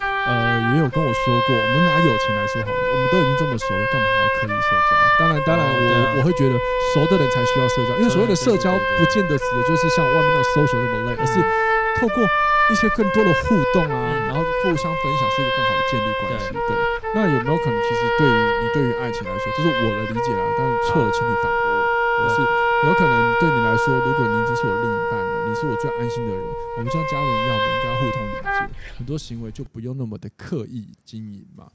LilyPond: \new Staff \with { instrumentName = "oboe" } { \time 4/4 \tempo 4 = 67 g'4 c''2 b'4 | c''4 d''4 c''4 b'4~ | b'4. c''4 b'4.~ | b'8 a'4 d''4 c''8 b'8 a'8 |
b'8 c''2 ais'8 a'8 ais'8~ | ais'4. c''4 ais'4.~ | ais'1~ | ais'2 c''4.~ c''16 g'16 | }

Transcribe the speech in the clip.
呃也有跟我说过，我们拿友情来说好了，我们都已经这么熟了，干嘛还要刻意社交？当然，当然我，我、哦啊、我会觉得熟的人才需要社交，因为所谓的社交不见得指的就是像外面那种 social 那么累，而是 透过。一些更多的互动啊，然后互相分享是一个更好的建立关系。对，那有没有可能，其实对于你对于爱情来说，这是我的理解啦，但是错了，请你反驳我。就是有可能对你来说，如果你已经是我另一半了，你是我最安心的人，我们像家人一样，我们应该互通理解，很多行为就不用那么的刻意经营嘛。